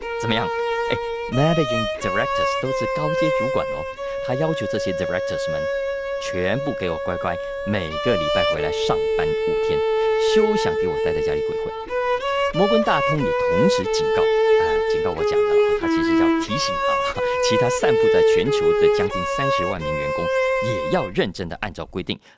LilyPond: \new Staff \with { instrumentName = "violin" } { \time 4/4 \tempo 4 = 91 ais'2 dis''4 cis''4 | c''2 cis''2~ | cis''1 | d''4 a'2.~ |
a'2 b'8 cis''8 d''8 cis''8 | b'4 a'2 gis'4 | e'4 cis''4 b'4 a'4 | gis'4 cis''4 c''2 | }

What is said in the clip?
怎么样？哎。Managing directors 都是高阶主管哦，他要求这些 directors 们 全部给我乖乖，每个礼拜回来上班五天，休想给我待在家里鬼混。摩根大通也同时警告，啊，警告我讲的了啊，他其实要提醒哈，其他散布在全球的将近三十万名员工，也要认真的按照规定。